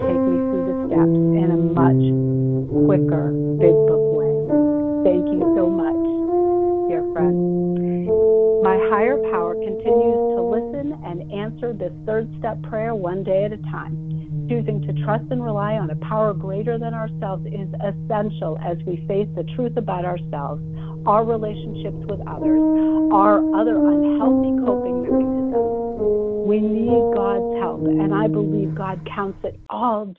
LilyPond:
\new Staff \with { instrumentName = "tuba" } { \time 4/4 \tempo 4 = 67 c'4 e4 c4 d4 | a4 d'4 e'4 f'4 | f4 a2 ais4 | dis1~ |
dis1~ | dis1~ | dis4 dis'4. d'8 c'8 b8 | c'8 ais8 gis4 ais4 dis4 | }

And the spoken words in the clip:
take me through the steps in a much quicker big book way. Thank you so much, dear friend. My higher power continues to listen and answer this third step prayer one day at a time. Choosing to trust and rely on a power greater than ourselves is essential as we face the truth about ourselves, our relationships with others, our other unhealthy coping mechanisms. We need God's help, and I believe God counts it all